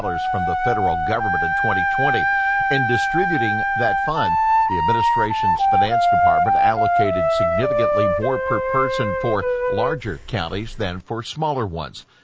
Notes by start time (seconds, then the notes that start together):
0.00 F#5
1.18 G5
4.14 A5
4.68 A#5
5.28 A5
5.58 G5
5.89 F5
6.44 G5
6.75 F5
7.04 E5
7.61 D5
8.21 C5
9.40 B4